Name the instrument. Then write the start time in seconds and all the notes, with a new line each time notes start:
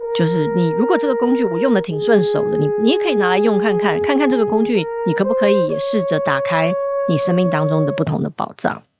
horn
0.00 A#4
1.89 G#4
4.74 A#4
5.23 C5
5.68 C#5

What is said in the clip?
就是你如果这个工具我用的挺顺手的，你你也可以拿来用看看，看看这个工具你可不可以也试着打开你生命当中的不同的宝藏。